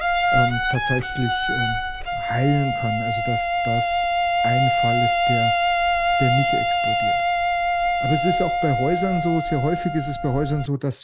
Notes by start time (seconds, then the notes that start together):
0.00 F5
0.50 F#5
0.74 G#5
1.02 F#5
2.05 F5